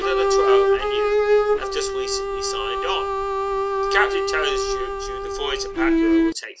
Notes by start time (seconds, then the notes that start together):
0.00 G4
0.79 G#4
1.60 G4
5.76 E4